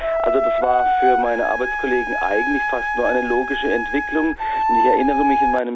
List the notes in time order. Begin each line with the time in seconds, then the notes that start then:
0.00 E5
0.61 F#5
1.23 G#5
4.38 A5
4.97 G#5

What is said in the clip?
Also das war für meine Arbeitskollegen eigentlich fast nur eine logische Entwicklung. Und ich erinnere mich in meinem